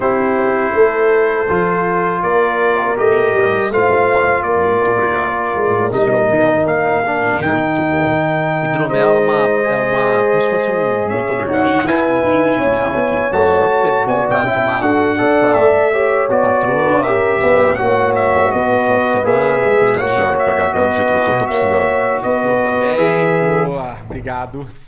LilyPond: <<
  \new Staff \with { instrumentName = "trumpet" } { \time 4/4 \tempo 4 = 81 c''2. d''4 | dis''4 f''4 d''2 | dis''4 f''4 g''2 | dis''2. e''8 fis''8 |
gis''2 a''4 gis''16 g''8. | fis''4 e''4 d''4 e''4 | fis''8 e''8 dis''4 e''4 fis''8 e''8 | dis''4 e''4 dis''4 e''4 | }
  \new Staff \with { instrumentName = "horn" } { \time 4/4 g'4 a'2 ais'4~ | ais'4 c''4 ais'2~ | ais'1 | c''2. cis''4 |
b'4 cis''2 d''8 e''8 | a'8 d''4 cis''4 b'8 ais'8 b'8 | cis''4 b'2 cis''4 | b'4 cis''4 b'2 | }
  \new Staff \with { instrumentName = "trombone" } { \time 4/4 e'2 f'2 | g'4 f'2. | dis'4. d'8 dis'2~ | dis'4 gis'2~ gis'8 fis'8 |
e'2 fis'4. e'8 | fis'8 a'4 g'8 fis'4 g'4 | fis'2 gis'4 fis'4~ | fis'2. gis'4 | }
  \new Staff \with { instrumentName = "tuba" } { \time 4/4 c'4 a4 f4 ais4 | a8 g8 a4 ais4. gis8 | g8 dis8 ais4 dis2 | gis2. cis'8 dis'8 |
e'8 dis'8 cis'8 b8 a4 b8 cis'8 | d'4 a4 b8. d'16 cis'8 b8 | ais4 b4 ais8 gis8 ais4 | b4 ais4 b4 e4 | }
>>